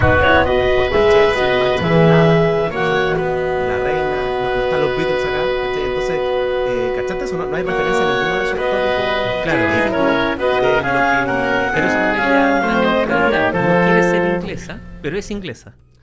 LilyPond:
<<
  \new Staff \with { instrumentName = "clarinet" } { \time 4/4 \tempo 4 = 133 b'8 cis''8 dis''4 e''4 dis''4 | e''2 fis''4 dis''4~ | dis''1~ | dis''1~ |
dis''4 fis''2 dis''4~ | dis''4 b'4 cis''4 dis''4 | f''4 fis''2 f''4~ | f''8 dis''8 cis''4 c''2 | }
  \new Staff \with { instrumentName = "oboe" } { \time 4/4 fis'4 b'2.~ | b'2 cis''4 b'4~ | b'1~ | b'1~ |
b'4 cis''2 b'4~ | b'4 gis'4 ais'4 b'8 ais'8 | gis'4 ais'4 gis'2 | c''4 f'8 g'8 a'2 | }
  \new Staff \with { instrumentName = "horn" } { \time 4/4 dis'8 e'8 fis'4 gis'4 fis'4 | gis'2 fis'2~ | fis'1~ | fis'1~ |
fis'1~ | fis'4 e'2 fis'4 | cis'2 dis'4 cis'4 | c'4 cis'8 dis'8 f'2 | }
  \new Staff \with { instrumentName = "double bass" } { \time 4/4 b2 gis4 b4 | e2 ais4 b4~ | b1~ | b1~ |
b4 ais2 b4~ | b4 e'8 dis'8 cis'4 b4 | cis'4 ais4 c'4 cis'4 | a4 ais4 f2 | }
>>